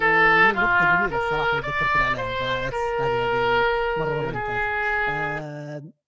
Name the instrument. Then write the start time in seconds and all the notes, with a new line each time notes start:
oboe
0.00 A4
0.54 F4
1.10 A#4
1.62 D5
2.16 C5
2.71 A#4
4.33 G#4